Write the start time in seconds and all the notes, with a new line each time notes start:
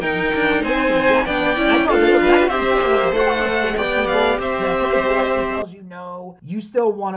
0.00 D#4 A#4 G5
0.35 D4
0.62 C4 C5 G#5
1.24 B3 D4 D5 G5
1.56 C#4 E4
1.88 D4 F4 A4 F5
2.19 B4
2.47 C4 G4 C5 E5
2.80 A#3
3.11 A3 A4 F#5
3.76 B3 G4 D5 G5
4.07 F5
4.39 C4 C5 E5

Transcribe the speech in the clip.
We were just talking to him? He goes, Yeah. I said, and I told him, I was like, Look, I can understand, like, if you're one of those salespeople that if somebody politely tells you no, you still want